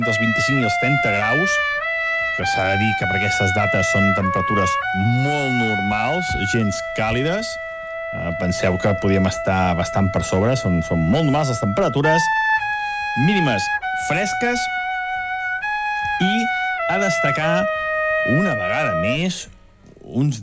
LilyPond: \new Staff \with { instrumentName = "trumpet" } { \time 4/4 \tempo 4 = 100 e''4 f''4 d''4 e''4 | g''4 fis''4 e''4 cis''4 | fis''2. e''4~ | e''1~ |
e''1 | a''4 gis''2 fis''4~ | fis''2 gis''4 fis''4 | e''4 dis''2. | }